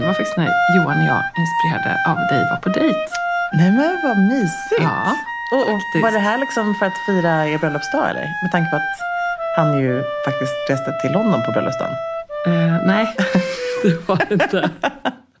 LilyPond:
\new Staff \with { instrumentName = "clarinet" } { \time 4/4 \tempo 4 = 137 dis''4 f''4 g''4 ais''4 | g''4 f''4 dis''4 f''4 | g''2. a''4 | ais''1~ |
ais''4. g''4 gis''4 g''8~ | g''8 f''4 e''4 d''4.~ | d''8 e''2.~ e''8 | d''4 e''4 c''4 b'4 | }